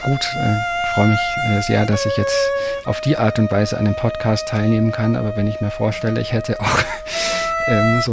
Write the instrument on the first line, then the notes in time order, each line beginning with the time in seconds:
violin
0.00 F5
1.91 C#5
2.84 D#5
7.12 E5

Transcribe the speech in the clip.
gut. Äh, ich freue mich äh, sehr, dass ich jetzt auf die Art und Weise an dem Podcast teilnehmen kann. Aber wenn ich mir vorstelle, ich hätte auch ähm, so